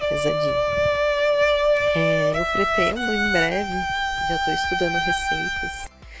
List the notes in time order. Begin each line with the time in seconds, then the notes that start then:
0.00 D5
2.33 E5
2.96 F#5
3.50 G5